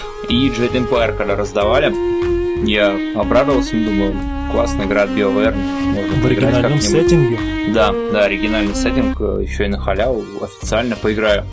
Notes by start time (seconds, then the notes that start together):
0.00 G#4
1.60 F#4
1.82 F4
2.72 D#4
3.22 C#4
3.66 D#4
4.11 C#4
5.05 C4
5.52 C#4
5.96 D#4
6.42 C#4
6.64 D#4
6.86 F4
7.31 D#4
7.76 A#3
8.25 D#4
8.71 C4